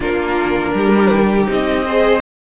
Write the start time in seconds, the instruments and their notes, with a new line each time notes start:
0.00 cello A#3, viola D4, violin F4 A#4
0.73 cello G3, violin G4
1.47 cello C4, viola D#4, violin D#5
1.85 viola G#4, violin C5